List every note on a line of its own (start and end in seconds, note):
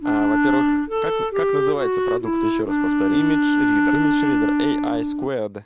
0.00 0.87 D4
0.87 1.32 A4
1.32 1.76 G4
1.76 2.20 F#4
2.20 2.64 E4
2.65 5.27 D4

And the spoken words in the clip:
А, во-первых, как, как называется продукт? Еще раз повторим. Image Reader. Image Reader. AI Squared.